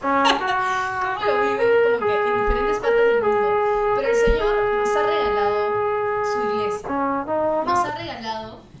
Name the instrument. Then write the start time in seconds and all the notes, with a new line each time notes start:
trombone
0.02 C#4
0.40 F#4
1.21 G#4
1.58 A#4
2.00 G#4
2.83 A#4
3.22 G#4
4.04 A#4
4.40 G#4
6.87 C#4
7.26 D#4
7.66 F4